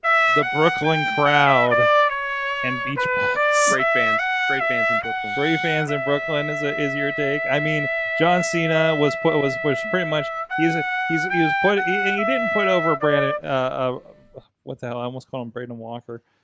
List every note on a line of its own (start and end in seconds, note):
0.03 0.42 E5
0.42 0.84 F#5
0.84 1.25 G5
1.25 1.46 F#5
1.46 1.67 E5
1.70 2.09 D5
2.09 2.93 C#5
2.96 3.35 B4
3.35 3.77 D5
3.78 4.18 E5
4.18 4.59 F#5
4.59 5.01 E5
5.03 5.87 F#5
5.87 10.49 E5
10.49 11.29 F#5
11.29 11.71 G5
11.76 12.17 F#5
12.17 13.00 E5
13.00 13.42 D5